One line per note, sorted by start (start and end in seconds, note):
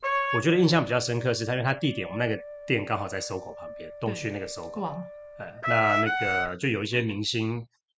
0.03 0.45 C#5
0.45 5.63 D5
5.63 6.05 E5
6.05 6.48 F#5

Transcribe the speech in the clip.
我觉得印象比较深刻是他，因为他地点，我们那个店刚好在 SOGO 旁边，东区那个 SOGO。哇！哎，那那个就有一些明星